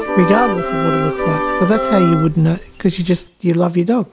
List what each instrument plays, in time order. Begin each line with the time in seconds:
0.00 bassoon B3, saxophone D4, violin G4, oboe D5
0.56 bassoon C4, saxophone C4, oboe E5
1.14 bassoon B3, saxophone D4, oboe D5
1.69 bassoon C4, saxophone C4, oboe E5